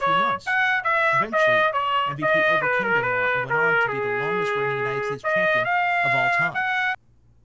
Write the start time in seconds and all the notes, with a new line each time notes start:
0.00 C#5
0.46 F#5
0.83 E5
1.32 D#5
1.73 C#5
2.21 D#5
2.61 B4
2.83 A#4
3.02 B4
3.49 A#4
3.88 G#4
5.23 D#5
5.64 F5
6.53 F#5